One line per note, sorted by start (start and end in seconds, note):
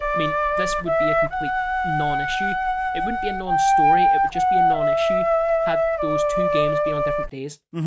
0.00 0.83 D5
0.85 1.28 E5
1.30 3.44 F#5
3.44 4.30 G5
4.32 4.73 F#5
4.73 5.97 E5
5.97 7.26 D5